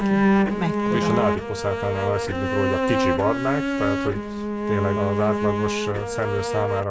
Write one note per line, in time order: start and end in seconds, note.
0.00 0.45 G3
0.49 1.38 G#3
1.38 2.29 A#3
2.31 3.19 C4
3.19 4.10 C#4
4.13 5.95 G#3
5.96 6.83 A#3